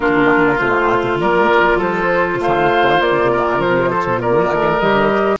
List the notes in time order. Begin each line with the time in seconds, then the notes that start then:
0.00 A#3 D4 F4 A#4
0.57 A3 F4 C5
1.19 A#3 A#4 D5
1.78 F3 A4 C5
2.39 A3 C5 F5
3.00 A#3 D5
3.31 A#4
3.58 F3 C5
3.90 A4
4.20 A#3 A#4 D5
4.53 A3
4.79 G3 G4 D#5